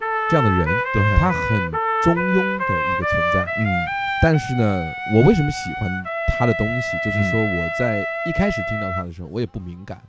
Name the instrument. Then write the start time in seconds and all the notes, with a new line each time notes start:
trumpet
0.00 A4
0.65 B4
0.85 C5
1.28 B4
1.73 A4
2.15 B4
2.59 C5
3.01 D5
3.46 E5
3.65 F5
3.87 G5
4.32 F#5
6.04 E5